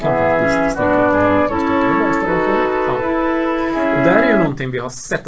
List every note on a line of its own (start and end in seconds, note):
0.00 0.74 E3
0.00 0.38 B3
0.00 0.74 G#4
0.00 0.75 E5
0.38 0.75 C#4
0.74 1.49 B3
0.74 1.49 D4
0.74 1.11 F#4
0.74 1.48 D5
1.12 1.49 G#4
1.48 2.23 C#4
1.48 2.24 E4
1.48 3.73 A4
1.48 2.23 C#5
2.23 2.98 D#4
2.23 3.00 F#4
2.23 3.73 B4
2.99 3.74 E4
2.99 4.48 E4
3.73 4.48 C#4
3.73 4.48 G#4
3.73 4.48 E5